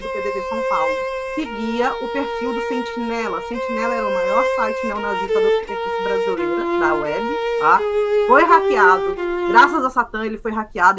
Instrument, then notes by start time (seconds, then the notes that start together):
violin
0.00 C5
1.44 A#4
3.54 C5
4.96 A#4
5.27 A4
5.67 A#4
6.37 F4
7.05 A#4
7.77 G#4
8.47 G4
9.16 F4